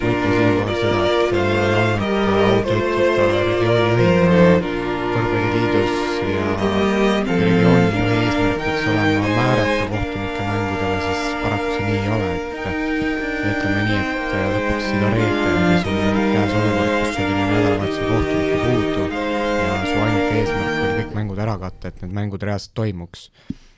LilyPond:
<<
  \new Staff \with { instrumentName = "violin" } { \time 4/4 \tempo 4 = 91 ais'4 d''4 f''4 dis''4 | c''4 d''4 c''4 ais'4~ | ais'2 dis''4 f''4~ | f''4 g''4 gis''4 f''4~ |
f''2. g''4~ | g''2. f''4 | dis''8 f''2~ f''8 dis''4~ | dis''4 f''2 g''4 | }
  \new Staff \with { instrumentName = "violin" } { \time 4/4 f'4 ais'4 c''4 ais'4 | c''4. ais'4 a'8 f'4~ | f'2 g'4 a'4 | ais'2 c''4 ais'4~ |
ais'1~ | ais'4 c''2 f'4 | ais'4 c''4 ais'8 gis'8 g'4~ | g'4 c''4 ais'2 | }
  \new Staff \with { instrumentName = "viola" } { \time 4/4 d'4 f'2 g'4 | f'2~ f'8 dis'8 d'4~ | d'2 ais4 c'4 | d'4 dis'2 d'4~ |
d'2. dis'4~ | dis'2. d'4 | dis'2 d'4 dis'4~ | dis'2 d'4 ais4 | }
  \new Staff \with { instrumentName = "cello" } { \time 4/4 ais,4 ais4 a4 g4 | a4 ais4 f4 ais,4~ | ais,4 ais8 gis8 g4 f4 | ais4 dis4 gis4 ais4~ |
ais2. dis'4 | d'4 c'8 ais8 gis8 g8 gis8 f8 | g4 gis4 ais4 dis4~ | dis4 gis4 ais4 dis4 | }
>>